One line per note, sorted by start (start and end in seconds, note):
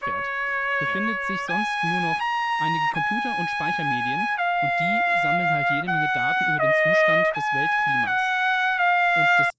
0.01 1.47 C#5
1.47 2.20 G#5
2.20 2.93 A#5
2.94 4.37 G#5
4.37 5.84 F5
5.86 6.59 F#5
6.59 7.32 D#5
7.34 8.06 G#5
8.06 8.78 F#5
8.78 9.50 F5